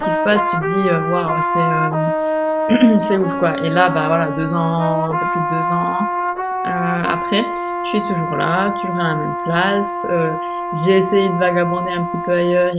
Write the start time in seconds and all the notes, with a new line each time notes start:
0.00 D#4
0.35 F4
0.61 G4
1.28 F4
1.91 D#4
3.19 C#4
4.78 D#4
5.11 F4
6.36 F#4
7.04 F4